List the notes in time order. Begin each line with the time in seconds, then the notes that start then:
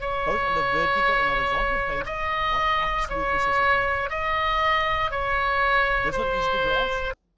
0.00 C#5
2.05 D#5
3.09 C#5
4.10 D#5
5.10 C#5
6.12 C5